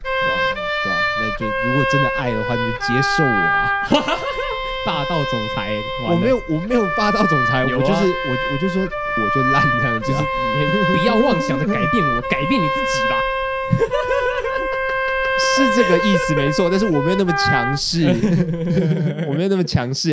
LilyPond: \new Staff \with { instrumentName = "oboe" } { \time 4/4 \tempo 4 = 108 c''4 d''4. c''4. | b'4 g'2 c''4~ | c''1 | d''2 c''2 |
d''2 c''2~ | c''4 d''4 c''2~ | c''4 b'4 c''2~ | c''2~ c''8 b'8 g'4 | }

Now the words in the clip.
对吧？哦、对吧？那就如果真的爱的话，你就接受我啊！霸道总裁，我没有，我没有霸道总裁，啊、我就是我，我就说我就烂这样就是你不要妄想着改变我， 改变你自己吧。是这个意思没错，但是我没有那么强势，我没有那么强势。